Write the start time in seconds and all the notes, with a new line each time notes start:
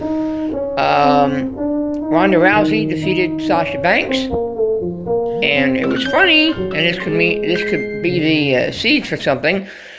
0.00 D#4
0.51 C#4
1.00 C4
1.56 D4
2.01 D#4
2.52 D#3
3.01 D#4
3.52 C#4
4.07 C4
4.30 A#3
4.55 A3
4.80 F3
5.06 A#3
5.54 C4
6.04 C#4
6.56 F#3
7.06 G#3
8.07 C#3